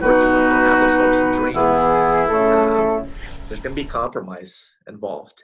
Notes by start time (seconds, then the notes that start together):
0.00 B2 D#4 F#4 B4
1.51 E3 B3 E4 G#4
2.27 C#3 A3 A4